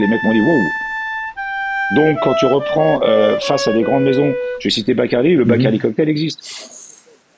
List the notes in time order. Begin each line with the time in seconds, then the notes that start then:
0.00 A5
1.35 G5
2.14 E5
2.58 D5
2.77 C#5
3.01 D5
3.41 C#5
3.80 B4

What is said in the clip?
Les mecs m'ont dit, wow. Donc, quand tu reprends euh, face à des grandes maisons, je vais citer Bacardi, le mhm. Bacardi Cocktail existe.